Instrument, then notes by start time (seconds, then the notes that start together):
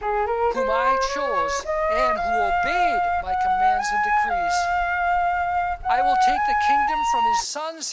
flute
0.01 G#4
0.26 A#4
0.55 C5
1.07 C#5
1.64 D#5
2.15 F5
3.24 F#5
3.78 G#5
4.29 F5
5.82 F#5
6.35 G#5
6.87 A#5